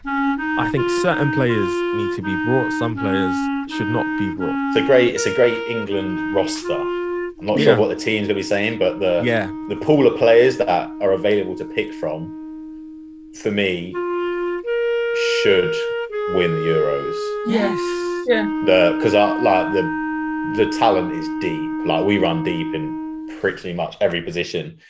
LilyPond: \new Staff \with { instrumentName = "clarinet" } { \time 4/4 \tempo 4 = 82 cis'8 dis'8 f'8 dis'8 f'4 dis'4 | cis'4 dis'4 cis'4 ais'4 | dis'4 f'4 dis'2~ | dis'1~ |
dis'2. f'4 | ais'2 gis'2 | f'4 dis'2.~ | dis'1 | }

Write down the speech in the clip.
I think certain players need to be brought. Some players should not be brought. It's a great. It's a great England roster. I'm not Yeah. sure what the team's going to be saying, but the Yeah, the pool of players that are available to pick from, for me, should win the Euros. yes, Yeah. The because I like the the talent is deep. Like we run deep in pretty much every position.